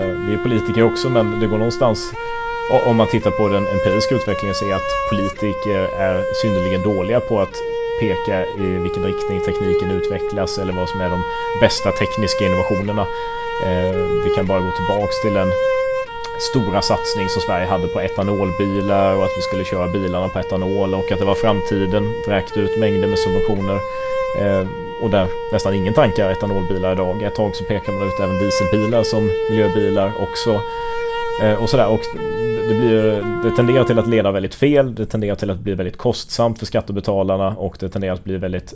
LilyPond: \new Staff \with { instrumentName = "violin" } { \time 4/4 \tempo 4 = 56 f'2 ais'4 c''4 | cis''4 c''2 ais'4 | gis'2 ais'4 c''4 | ais'4 gis'8 ais'8 c''4 ais'4~ |
ais'4 c''2 ais'4~ | ais'4 a'4 c''4 ais'4~ | ais'2 c''4 a'4 | ais'2 a'4 f'4 | }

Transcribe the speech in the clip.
vi är politiker också men det går någonstans om man tittar på den empiriska utvecklingen ser att politiker är synnerligen dåliga på att peka i vilken riktning tekniken utvecklas eller vad som är de bästa tekniska innovationerna. Eh, vi kan bara gå tillbaks till den stora satsning som Sverige hade på etanolbilar och att vi skulle köra bilarna på etanol och att det var framtiden. Vräkte ut mängder med subventioner. Eh, och där nästan ingen tankar etanolbilar idag. Ett tag så pekar man ut även dieselbilar som miljöbilar också. Eh, och sådär. Och det, blir, det tenderar till att leda väldigt fel. Det tenderar till att bli väldigt kostsamt för skattebetalarna och det tenderar att bli väldigt